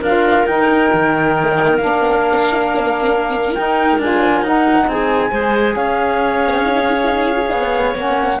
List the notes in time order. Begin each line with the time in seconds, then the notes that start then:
0.00 D4 F4 A#4 F5
0.46 D#4 G5
0.93 D#3
1.76 A#3 D4 F5
3.54 D#4 G5
3.98 D4 F4 G#5
4.41 D#4 F#5
4.86 C4 G#4 G#5
5.30 G#3 G#4 C5
5.75 C#4 C#5 F5
7.50 B3
7.95 A#3 C#4 F#5